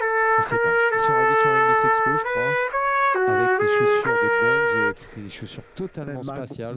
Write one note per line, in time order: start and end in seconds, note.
0.00 0.45 A4
0.50 0.91 A#4
0.91 2.24 A4
2.24 2.69 B4
2.72 3.15 C#5
3.15 3.59 F#4
3.59 4.03 G#4
4.05 4.95 A#4